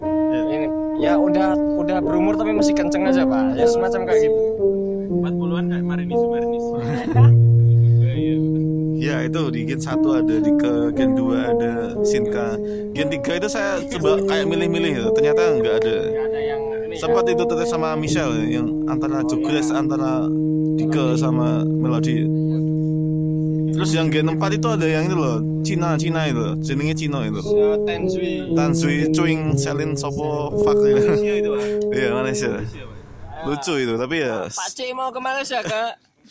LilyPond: \new Staff \with { instrumentName = "tuba" } { \time 4/4 \tempo 4 = 59 dis'4 d'4 dis'8 d'8 c'8 ais8 | a8 g8 f4 ais4 ais,4 | dis4.~ dis16 dis'8 d'8 c'8 ais8 gis16~ | gis8. cis'4 g4 a4~ a16~ |
a8. ais4 dis2~ dis16~ | dis1~ | dis2. gis8 fis8 | e8 dis8 cis4 gis2 | }